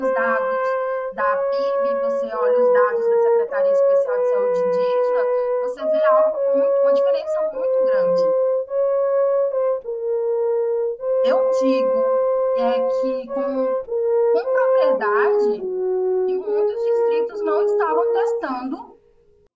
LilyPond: \new Staff \with { instrumentName = "horn" } { \time 4/4 \tempo 4 = 104 c''2 cis''2 | b'4 ais'4 cis''4 b'4~ | b'2 dis''4 cis''4~ | cis''8 dis''8 c''2 cis''4~ |
cis''8 c''8 ais'2 c''4~ | c''2. cis''8 c''8 | ais'4 c''4 gis'4 fis'4~ | fis'8 gis'8 ais'4 gis'4 ais'4 | }